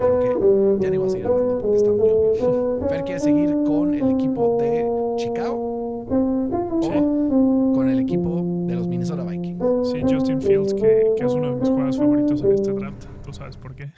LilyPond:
\new Staff \with { instrumentName = "tuba" } { \time 4/4 \tempo 4 = 150 b4 g4 fis4 b4 | gis4 a4 b4 cis'4 | d'2 c'4 ais4~ | ais2.~ ais16 c'8.~ |
c'16 f'8 e'8 d'4 c'4.~ c'16~ | c'16 f2.~ f8. | b4 c'4 g4 a4 | b4 c'4 d'4 g4 | }